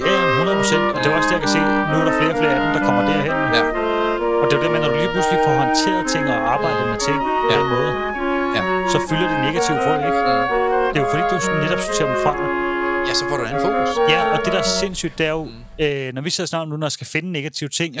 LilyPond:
<<
  \new Staff \with { instrumentName = "flute" } { \time 4/4 \tempo 4 = 129 dis''4. d''8 c''4 ais'4 | dis''4 f''2 dis''4~ | dis''4 d''2 g''4~ | g''8 ais''8 gis''2 ais''4~ |
ais''8 gis''2 ais''4 gis''8~ | gis''8 fis''4 f''4 fis''4 f''8~ | f''8 dis''2 cis''4.~ | cis''4 f''4 g''4 e''4 | }
  \new Staff \with { instrumentName = "oboe" } { \time 4/4 c''4 ais'4 gis'4 g'4~ | g'8 a'8 ais'4 b'4 g'4 | c''4 ais'2.~ | ais'4 gis'4 c''4 cis''8 dis''8~ |
dis''4. cis''2 c''8~ | c''8 cis''8 dis''8 cis''4. c''8 cis''8~ | cis''4. c''4 gis'4.~ | gis'4 cis''2. | }
  \new Staff \with { instrumentName = "clarinet" } { \time 4/4 g'4. f'8 dis'4 d'4 | dis'4 d'2 dis'4 | f'2. dis'4~ | dis'2 gis'4. fis'8~ |
fis'4. f'4 fis'8 f'8 dis'8~ | dis'8 ais'4 gis'4 fis'4 gis'8~ | gis'8 ais'4 gis'8 fis'8 f'4.~ | f'4 gis'4 ais'2 | }
  \new Staff \with { instrumentName = "bassoon" } { \time 4/4 c'4 g4 gis4 g4 | c'4 ais8 gis8 g4 c'8 ais8 | a4 ais4 ais,4 dis4 | dis'4 c'4 gis4 cis'8 dis'8 |
ais8 b8 gis8 cis'4 fis4 gis8~ | gis8 ais8 c'8 cis'8 c'8 ais4 gis8~ | gis8 fis4 gis4 cis4.~ | cis4 cis'8 c'8 ais8 a8 gis8 fis8 | }
>>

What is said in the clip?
Ja, jamen, 100 procent. Og mm. det er også det, jeg kan se, nu er der flere og flere af dem, der kommer derhen nu. Ja. Og det er jo det med, når du lige pludselig får håndteret ting og arbejdet mm. med ting på Ja. ja. den måde, Ja. så fylder de negative frø ikke. Mm. Det er jo fordi, du netop sorterer dem fra. Ja, så får du en anden fokus. Ja, og det der er sindssygt, det er jo, Mm. øh, når vi sidder snart nu, når jeg skal finde negative ting, Ja.